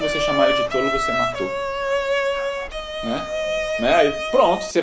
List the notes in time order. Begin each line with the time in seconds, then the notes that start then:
0.00 D5
0.70 E5
1.34 C#5
2.71 D#5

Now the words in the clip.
você chamar ele de tolo, você matou. Né? né? Aí, pronto, você